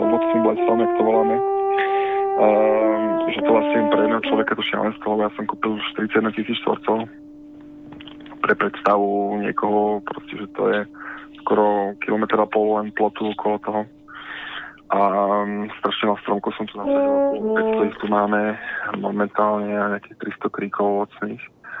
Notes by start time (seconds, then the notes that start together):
0.01 E4
0.56 F4
1.11 G4
2.79 E4
3.36 D4
4.23 C#4
4.47 D4
16.83 C#4
17.39 A3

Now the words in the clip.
ovocným blesom, jak to voláme, uh, že to vlastne pre jedného človeka to šialenstvo, lebo ja som kúpil už 41 tisíc štvorcov pre predstavu niekoho, proste, že to je skoro kilometr a pol len plotu okolo toho a um, strašne veľa stromkov som tu nasadil, okolo 500 ich tu máme momentálne a nejakých 300 kríkov ovocných.